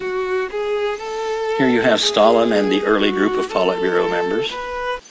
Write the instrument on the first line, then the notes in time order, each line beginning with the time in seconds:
violin
0.00 F#4
0.51 G#4
0.99 A4
2.00 G#4
2.99 F#4
3.48 A4
4.50 B4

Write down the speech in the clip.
Here you have Stalin and the early group of Politburo members.